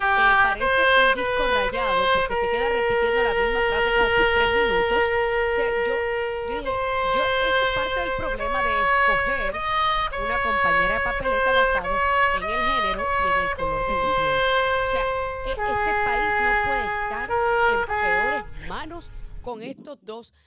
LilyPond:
\new Staff \with { instrumentName = "oboe" } { \time 4/4 \tempo 4 = 104 g'4 c''4 b'4 c''4 | ais'1~ | ais'2.~ ais'8 c''8~ | c''2~ c''8 cis''4.~ |
cis''8 dis''4 cis''2 c''8~ | c''8 cis''4 dis''4 cis''4 c''8~ | c''2. gis'4~ | gis'2 ais'4 gis'4 | }